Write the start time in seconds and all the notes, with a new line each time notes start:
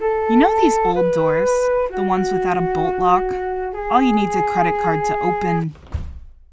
0.00 A4
0.94 B4
1.89 F#4
3.73 G#4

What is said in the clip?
You know these old doors, the ones without a bolt lock? All you need's a credit card to open